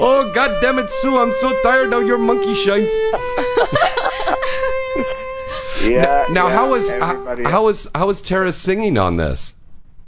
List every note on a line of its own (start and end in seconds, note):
0.00 0.90 D5
0.90 1.79 C5
1.79 2.70 G4
2.75 3.15 A4
3.15 3.61 B4
3.64 5.91 C5
5.91 6.36 B4
6.37 7.28 G4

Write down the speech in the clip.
Oh God damn it, Sue! I'm so tired of your monkey shines. yeah. now, yeah, how was everybody how, how was how was Tara singing on this?